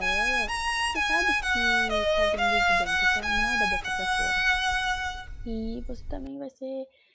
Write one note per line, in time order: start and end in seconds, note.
0.00 0.48 G#5
0.48 0.94 A#5
0.94 1.42 G#5
1.42 1.89 F#5
1.89 2.37 D#5
2.38 2.85 F5
2.85 3.21 F#5
3.22 3.82 G#5
3.84 5.27 F#5